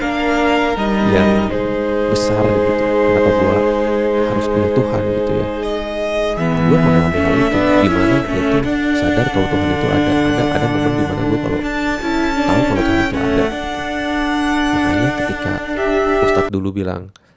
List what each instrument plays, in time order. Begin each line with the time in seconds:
0.00 cello A#3, viola D4, violin A#4 F5
0.75 cello G3, viola D#4, violin D#5
1.48 cello G#3, violin G#4 C5
5.62 violin D#5
6.36 cello E3, viola B3, violin E5
7.13 cello A3, viola C#4, violin A4
7.50 cello B3, viola D4
7.86 cello C#4, viola E4
8.26 cello A3, viola C#4
8.63 viola D4, cello D4, violin F#5
9.36 cello D3
11.62 cello D4, violin A5
12.01 cello C#4, viola E4
12.35 viola D4
12.75 viola E4, violin G5
13.10 cello A3, viola C#4, violin F#5
13.50 viola D4, cello D4
15.75 violin G4 E5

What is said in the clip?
yang besar gitu. Kenapa gue harus punya Tuhan gitu ya? Gue mengalami hal itu di mana gue tuh sadar kalau Tuhan itu ada. Ada ada momen di mana gue kalau tahu kalau Tuhan itu ada gitu. Makanya ketika Ustadz dulu bilang